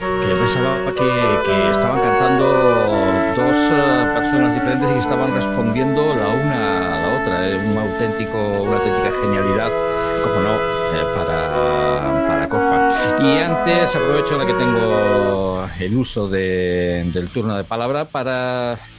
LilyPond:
<<
  \new Staff \with { instrumentName = "flute" } { \time 4/4 \tempo 4 = 125 cis''2 d''4 e''4 | fis''4 d''4 e''4 fis''4~ | fis''2. e''4~ | e''1~ |
e''2 fis''4 dis''4 | e''1 | dis''4 e''4 fis''4 dis''4 | e''8 dis''8 cis''2 dis''4 | }
  \new Staff \with { instrumentName = "oboe" } { \time 4/4 ais'2 b'2 | cis''4 b'4 a'2~ | a'2 b'2 | a'1~ |
a'2 cis''4 b'4~ | b'1~ | b'4. gis'8 fis'2 | b'2 ais'4 b'4 | }
  \new Staff \with { instrumentName = "clarinet" } { \time 4/4 fis'2. g'4 | fis'2 e'4 d'4~ | d'1 | cis'1~ |
cis'2 fis'2 | gis'1 | fis'4 e'4 cis'4 dis'8 cis'8 | b4 gis'4 fis'2 | }
  \new Staff \with { instrumentName = "bassoon" } { \time 4/4 fis2 b8 a8 g4 | ais4 b4 cis'4 d'4 | d4 d'8 cis'8 b8 a8 g4 | a1~ |
a2 ais4 b4 | e1 | b4 cis'4 ais4 b8 ais8 | gis8 fis8 e4 fis4 b,4 | }
>>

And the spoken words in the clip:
que yo pensaba que, estaban cantando dos eh, personas diferentes y que estaban respondiendo la una a la otra. Eh, Un auténtico, una auténtica genialidad como no, eh, para, para Corpa. Y antes aprovecho la que tengo el uso de- del turno de palabra para